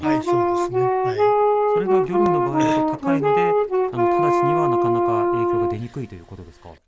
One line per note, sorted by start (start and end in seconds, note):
0.00 0.22 D#4
0.22 0.69 F4
0.69 1.14 F#4
1.14 1.83 G#4
1.83 2.06 F#4
2.08 2.50 F4
2.50 2.96 D#4
2.99 3.20 C#4
3.20 3.66 G#4
3.67 3.90 F#4
3.92 5.77 F4